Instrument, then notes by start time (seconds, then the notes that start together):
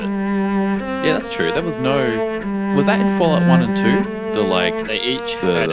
cello
0.00 G3
0.80 C4
1.20 A#3
1.60 A3
2.43 G3
3.24 F3
3.64 G3
4.04 A3
4.86 A#3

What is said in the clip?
it. Yeah, that's true. There was no. Was that in Fallout One and Two? The like They each the, had